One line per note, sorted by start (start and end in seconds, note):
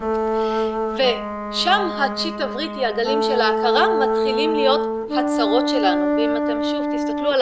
0.00 0.99 A3
1.02 3.03 G#3
3.03 5.07 A3
5.08 7.34 D4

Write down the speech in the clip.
ו... שם הצ'יט הבריטי, הגלים של ההכרה, מתחילים להיות הצרות שלנו, ואם אתם שוב תסתכלו על